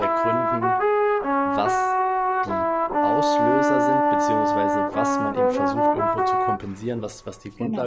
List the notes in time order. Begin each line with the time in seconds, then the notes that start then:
0.00 E4
0.62 F#4
0.80 G#4
1.23 C#4
1.64 F#4
2.48 E4
2.93 D4
4.93 C#4
5.34 B3
5.55 C#4
5.75 D4
5.98 E4
6.17 F#4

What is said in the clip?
ergründen, was die Auslöser sind, beziehungsweise was man eben versucht irgendwo zu kompensieren, was, was die Genau.